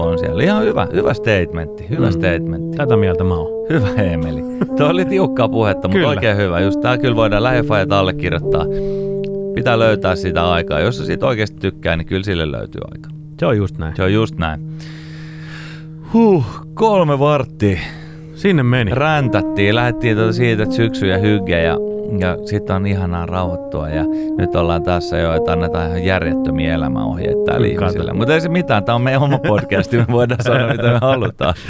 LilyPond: \new Staff \with { instrumentName = "tuba" } { \time 4/4 \tempo 4 = 64 b4 gis4 e4 a4 | b4 c'4 cis'4 d'4 | d4 g2. | dis1~ |
dis1~ | dis8 dis'4 f8 c'8 ais8 gis4~ | gis4 cis'8 dis'8 f'4 ais4 | c'4 gis4 cis'2 | }